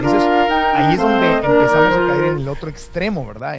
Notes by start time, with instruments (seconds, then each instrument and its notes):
0.00 bassoon D4, clarinet F4, oboe A#4, flute F5
0.47 bassoon D#4, clarinet D#4, flute G5
0.72 clarinet D4
0.95 bassoon A3, clarinet C4, oboe C5, flute F5
1.19 flute D#5
1.42 bassoon A#3, clarinet D4, oboe A#4, flute D5
1.68 clarinet D#4
1.87 bassoon F3, clarinet F4, flute C5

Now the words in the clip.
Eso es, ahí es donde empezamos a caer en el otro extremo, ¿verdad?